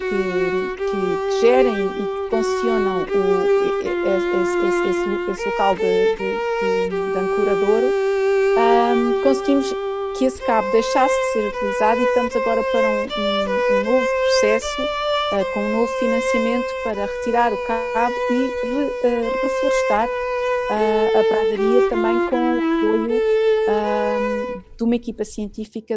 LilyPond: \new Staff \with { instrumentName = "violin" } { \time 4/4 \tempo 4 = 78 fis'4 g'2 fis'4 | g'4 f'2 ais'8 a'8 | ais'4 g'2.~ | g'4. c''4. b'4 |
c''4 d''8 b'8 c''4 d''4 | c''2 b'2~ | b'4 c''4 b'4 a'4 | g'8 f'8 e'4 a'4 b'4 | }